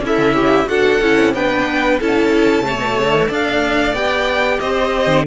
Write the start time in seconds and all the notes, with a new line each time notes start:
0.00 C#4 E4 A4 E5
0.34 G4
0.66 D4 F#4 A4 F#5
1.01 C#4 E4
1.33 B3 D4 B4 G5
1.99 C#4 E4 A4 A5
2.62 A3 A4 C#5
3.28 D4 D5 F5
3.93 B3 G4 G5
4.59 C4 C5 D#5